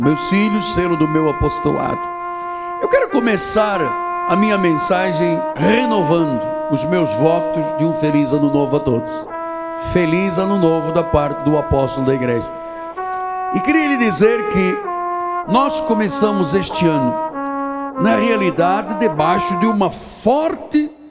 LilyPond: \new Staff \with { instrumentName = "trombone" } { \time 4/4 \tempo 4 = 97 f'1~ | f'4 g'4 f'2 | dis'4 d'4 dis'2~ | dis'2. e'4~ |
e'1~ | e'4 fis'2 gis'4 | f'4 dis'4 cis'4 dis'4 | cis'4 c'4 cis'8 dis'8 f'4 | }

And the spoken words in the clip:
Meus filhos, selo do meu apostolado. Eu quero começar a minha mensagem renovando os meus votos de um feliz ano novo a todos. Feliz ano novo da parte do apóstolo da igreja. E queria lhe dizer que nós começamos este ano, na realidade, debaixo de uma forte